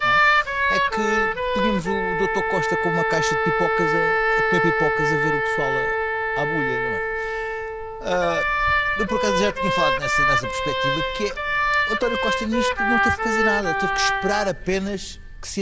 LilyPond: \new Staff \with { instrumentName = "oboe" } { \time 4/4 \tempo 4 = 132 d''4 cis''4 a'4 b'4 | a'1~ | a'1~ | a'1~ |
a'2 d''2 | b'4 c''4 d''4 c''4~ | c''4 d''4. c''4 b'8 | g'4 a'4 g'2 | }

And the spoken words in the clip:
não é? É que punhamos o Dr. Costa com uma caixa de pipocas a, a comer pipocas a ver o pessoal a- à bulha, não é? Ah, eu por acaso já tinha falado nessa, nessa perspectiva que é o António Costa nisto não teve que fazer nada, teve que esperar apenas que se